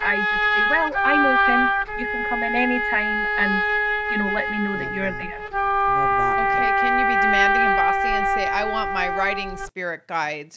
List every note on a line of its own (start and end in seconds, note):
0.00 0.91 G#4
0.93 1.85 G4
1.87 5.51 G#4
5.51 9.66 G4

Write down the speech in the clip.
I just say, well, I'm open. You can come in anytime and you know, let me know that you're that. there. Love that. Okay, can you be demanding and bossy and say, I want my writing spirit guides